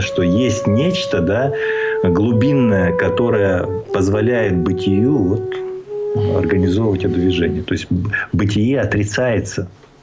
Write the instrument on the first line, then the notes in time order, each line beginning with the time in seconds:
horn
0.00 C#5
1.36 A4
2.25 B4
3.61 A4
3.87 G4
4.06 F#4
5.85 G#4
6.77 F#4